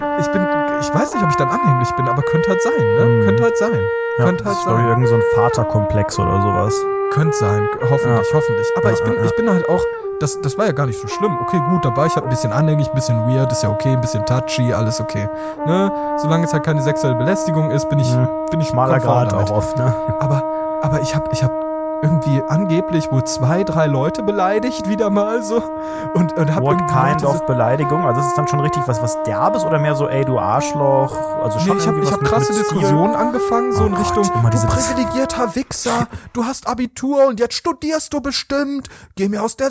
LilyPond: \new Staff \with { instrumentName = "trombone" } { \time 4/4 \tempo 4 = 54 d'4 f'4 ais'2 | f'8 ais'8 dis'8 f'8 g'8 gis'8 ais'4~ | ais'4 g'4 f'4 dis'4~ | dis'2 d'4 dis'4~ |
dis'1~ | dis'1 | f'8 dis'8 f'4 dis'4. d'8 | dis'8 g'8 gis'8 d'8 g'8 f'8 e'4 | }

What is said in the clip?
Ich bin, ich weiß nicht, ob ich dann anhänglich bin, aber könnte halt sein, ne? Mhm. Könnte halt sein. Ja, könnte halt ist, sein. Irgend so ein Vaterkomplex oder sowas. Könnte sein, hoffentlich, ja. hoffentlich. Aber ja, ich bin, ja, ich bin halt auch, das, das war ja gar nicht so schlimm. Okay, gut, dabei ich halt ein bisschen anhängig, ein bisschen weird, ist ja okay, ein bisschen touchy, alles okay. Ne? Solange es halt keine sexuelle Belästigung ist, bin ich, mhm. bin ich schmaler Grad auch oft, ne? Aber, aber ich habe, ich habe irgendwie angeblich wohl zwei, drei Leute beleidigt, wieder mal so. Und, und hab What irgendwie kind of Beleidigung? Also das ist dann schon richtig was, was derbes oder mehr so, ey, du Arschloch? Also schon nee, ich habe hab krasse mit Diskussionen angefangen, so oh in Gott, Richtung, du privilegierter Wichser, du hast Abitur und jetzt studierst du bestimmt, geh mir aus der